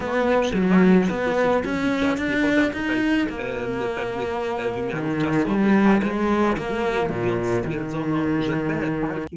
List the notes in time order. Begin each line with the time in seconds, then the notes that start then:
0.00 B3
0.53 F#3
1.09 B3
1.64 C#4
2.17 D4
2.72 D#4
3.29 A#3
4.92 D#3
5.47 G3
6.02 G#3
6.57 A#3
7.09 A#2
7.64 D#3